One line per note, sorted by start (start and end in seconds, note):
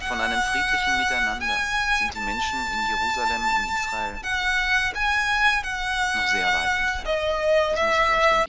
0.00 1.40 F#5
1.40 2.10 G#5
2.15 4.23 A5
4.23 4.93 F#5
4.94 5.63 G#5
5.63 7.04 F#5
7.05 7.76 D#5
7.76 8.46 E5